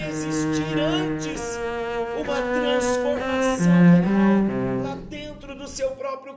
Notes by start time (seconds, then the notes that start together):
0.00 D#3
1.35 A#3
2.26 B3
3.19 C4
3.58 F3
4.05 G3
4.48 C3